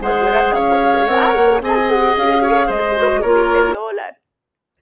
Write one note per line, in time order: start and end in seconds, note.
0.00 0.51 G#3
0.00 1.07 G#4
0.00 0.54 C5
0.00 0.53 F#5
0.51 1.05 C#4
0.51 1.61 C#5
0.51 1.05 F5
1.05 1.34 C4
1.05 1.61 A#4
1.05 1.59 F#5
1.36 1.61 A#3
1.61 2.14 C4
1.61 2.95 G#4
1.61 2.42 D#5
1.61 1.89 G#5
1.89 2.15 F#5
2.17 2.68 C#4
2.17 2.70 F5
2.42 2.66 C#5
2.66 3.22 G#3
2.66 3.20 C5
2.66 3.21 D#5
2.96 3.23 F#4
3.21 3.75 A#3
3.21 3.75 F4
3.21 3.75 A#4
3.21 3.74 C#5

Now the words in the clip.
cuando yo era tan bueno, le dije, ay, pero falta un ingrediente, tú no pusiste el dólar.